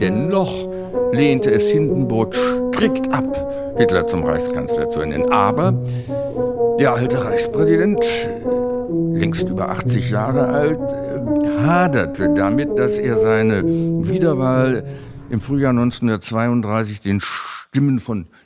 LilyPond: \new Staff \with { instrumentName = "tuba" } { \time 4/4 \tempo 4 = 128 fis2 b8 ais8 gis4 | fis4 b4 c'4 cis'4 | ais4 b4 ais4 b4 | b,4 cis'8 b8 ais4 b8 ais8 |
gis4 ais4 b4 e4 | fis4 b,4 b4 cis'4 | d'4 cis'4 d'4 gis4 | a4 e4 fis4 cis4 | }